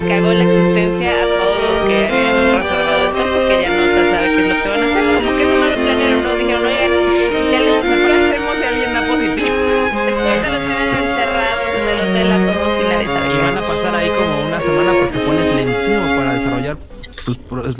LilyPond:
<<
  \new Staff \with { instrumentName = "violin" } { \time 4/4 \tempo 4 = 115 c''2 d''4 dis''4 | f''4 g''4 dis''4 f''4 | g''4 f''4 dis''2 | d''2 dis''4 f''4 |
fis''2 gis''4. fis''8 | f''2. dis''4~ | dis''4 f''4 dis''2 | cis''4 dis''4 f''2 | }
  \new Staff \with { instrumentName = "violin" } { \time 4/4 a'2 ais'2 | c''4 d''4 c''4 ais'4~ | ais'4. gis'8 g'4 f'4~ | f'4 ais'4. a'8 ais'4~ |
ais'2 gis'4 c''4 | cis''1 | c''4 cis''4 c''2 | ais'4 gis'2. | }
  \new Staff \with { instrumentName = "viola" } { \time 4/4 f'2. g'4 | c'4 g'2 f'4 | dis'4 d'4 dis'4 c'4 | ais4 f'4 dis'4 f'4 |
dis'2. gis'4~ | gis'2 ais'2 | gis'1 | f'4 dis'4 cis'2 | }
  \new Staff \with { instrumentName = "cello" } { \time 4/4 f2 ais4 a8 g8 | a4 b4 c'4 d'4 | dis'4 ais4 c'4 a4 | ais2 c'4 d'4 |
dis'2 c'4 gis4 | cis'4. c'8 ais8 gis8 fis4 | gis4 cis4 gis2 | ais4 c'4 cis'2 | }
>>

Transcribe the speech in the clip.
cagó la existencia a todos los que habían reservado el tour porque ya no se sabe qué es lo que van a hacer. Como que eso no lo planearon, no dijeron, oigan, y si alguien se ¿Y enferma, ¿Qué ¿qué se hacemos si alguien da positivo? Entonces ahorita los tienen encerrados en el hotel a todos y nadie sabe Y qué van a pasar ahí como una semana porque Japón es lentísimo para desarrollar pues, pro-